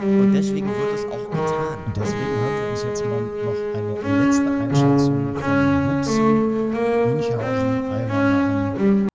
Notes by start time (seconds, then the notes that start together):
0.00 G3
0.66 G#3
1.33 D#3
2.03 G#3
4.02 C#4
4.70 C#3
5.41 C#4
6.06 A3
6.73 A#3
7.41 C4
8.08 C#4
8.77 G3